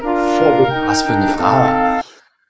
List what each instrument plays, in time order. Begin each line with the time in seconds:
0.00 bassoon D4, clarinet F4, oboe A#4, flute F5
0.68 clarinet D#4, bassoon D#4, flute G5
1.03 clarinet D4
1.36 clarinet C4, oboe A4, flute F5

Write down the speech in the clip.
Vorbild. Was für eine Frage.